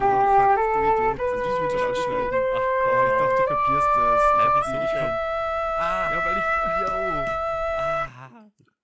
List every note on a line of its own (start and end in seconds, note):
0.00 0.56 G4
0.56 1.14 A4
1.18 2.31 B4
2.31 3.46 C5
3.46 4.62 D5
4.62 8.08 E5